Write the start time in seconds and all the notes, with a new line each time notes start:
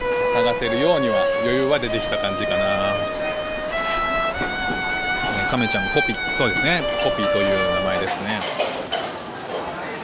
0.00 B4
0.63 C#5
1.86 D#5
3.71 E5
4.33 F#5
5.56 G5
6.14 F#5
6.80 D5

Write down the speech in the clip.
探せるようには余裕は出てきた感じかな、えー、亀ちゃんコピそうですね。コピーという名前ですね。